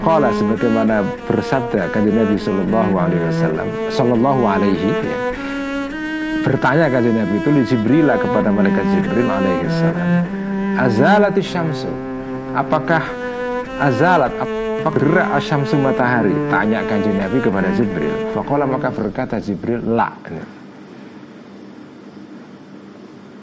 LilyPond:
\new Staff \with { instrumentName = "cello" } { \time 4/4 \tempo 4 = 101 gis4 cis'8 b8 ais4 b8 a8 | gis8 fis8 e4 a4 gis4 | a8 b8 cis'4 dis'4 e'4~ | e'4~ e'16 b4 g4 c'8.~ |
c'16 e8 f8 g2 c8.~ | c2 b4 c'4 | a4 gis4 a4 d4 | a4 ais8 g8 a4 d4 | }